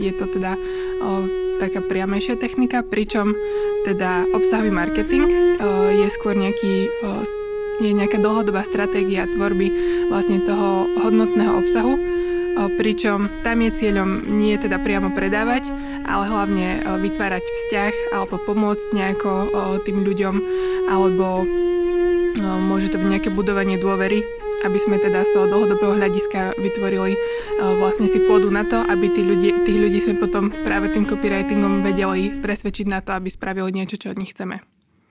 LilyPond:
\new Staff \with { instrumentName = "viola" } { \time 4/4 \tempo 4 = 59 fis'2. gis'4 | fis'8 dis'8 f'8 gis'8 ais'4 gis'4~ | gis'8 fis'8 f'2.~ | f'4 dis'4 cis'2 |
dis'4 ais'4 gis'2 | fis'4 f'4 dis'4 ais'4 | gis'2 ais'4 gis'8 fis'8 | f'2 dis'8 cis'4. | }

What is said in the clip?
Je to teda taká priamejšia technika, pričom teda obsahový marketing je skôr nejaký je nejaká dlhodobá stratégia tvorby vlastne toho hodnotného obsahu, pričom tam je cieľom nie teda priamo predávať, ale hlavne vytvárať vzťah alebo pomôcť nejako tým ľuďom, alebo môže to byť nejaké budovanie dôvery aby sme teda z toho dlhodobého hľadiska vytvorili vlastne si pôdu na to, aby tí ľudí, tých ľudí sme potom práve tým copywritingom vedeli presvedčiť na to, aby spravili niečo, čo od nich chceme.